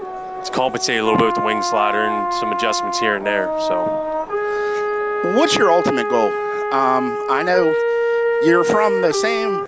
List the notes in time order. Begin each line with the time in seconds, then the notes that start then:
0.00 F#4
1.05 F4
3.19 D#4
4.29 G#4
7.51 A#4
9.11 G4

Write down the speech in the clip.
compensate a little bit with the wing slider and some adjustments here and there. So what's your ultimate goal? Um, I know you're from the same,